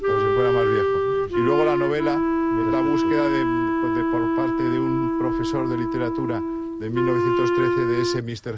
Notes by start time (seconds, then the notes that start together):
0.00 G4
1.29 F4
1.95 E4
6.93 F4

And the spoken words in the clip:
Como si fuera más viejo. Y luego la novela Es la búsqueda de, pues, de- por parte de un profesor de literatura de 1913 de ese Mr.